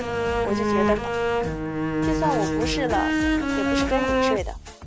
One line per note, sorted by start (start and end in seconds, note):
0.00 0.48 A#3
0.48 0.96 G#3
0.96 1.45 A#3
1.45 2.90 D#3
2.93 3.40 D#4
3.40 3.89 C#4
3.90 4.37 C4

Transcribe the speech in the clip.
我就觉得，就算我不是了，也不是跟你睡的。